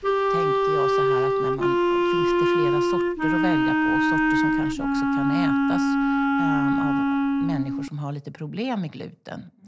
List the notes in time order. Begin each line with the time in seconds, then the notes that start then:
0.02 G4
1.58 F4
3.16 D#4
4.75 C#4